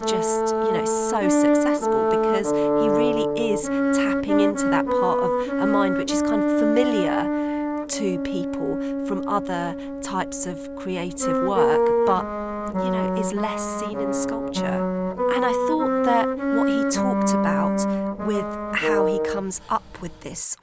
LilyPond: \new Staff \with { instrumentName = "bassoon" } { \time 4/4 \tempo 4 = 99 a2 d'4 a4 | d2 cis'4 d'8 cis'8 | b4 cis'4 d'2~ | d'4 cis'2.~ |
cis'2~ cis'8 c'8 ais4 | gis4 fis4 gis4 cis4 | fis4 b4 c'4 cis'4 | g2 gis4 dis4 | }